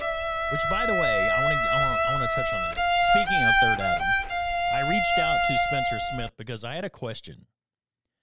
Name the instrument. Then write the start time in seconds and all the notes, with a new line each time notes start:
violin
0.00 E5
2.76 F5
3.26 G5
3.79 F5
3.99 G5
4.29 F5